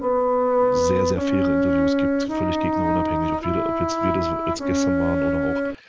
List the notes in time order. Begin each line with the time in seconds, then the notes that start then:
0.00 B3
1.15 C#4
2.28 D#4
3.42 E4
4.58 C#4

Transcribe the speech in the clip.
sehr, sehr faire Interviews gibt, völlig gegnerunabhängig, ob wir, ob jetzt wir das jetzt gestern waren oder auch